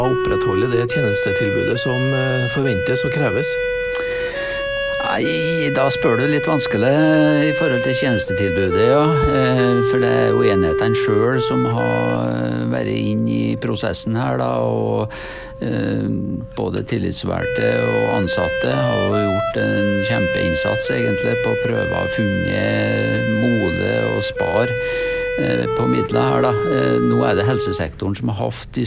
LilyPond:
\new Staff \with { instrumentName = "clarinet" } { \time 4/4 \tempo 4 = 69 fis'4 b'4 cis''4 b'4~ | b'4 cis''4 b'2 | c''4. b'8 a'4 g'4~ | g'4 a'8 b'8 c''2~ |
c''1 | b'4 c''8 d''8 e''8 c''4. | b'4 c''2. | b'4. a'8 gis'2 | }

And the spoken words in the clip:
opprettholde det tjenestetilbudet som forventes og kreves? Nei, Da spør du litt vanskelig i forhold til tjenestetilbudet, ja. Eh, for det er jo enhetene sjøl som har vært inn i prosessen her, da. Og eh, både tillitsvalgte og ansatte har gjort en kjempeinnsats egentlig på å prøve å funne mole og spare Eh, på midler her, da. Eh, nå er det helsesektoren som har hatt de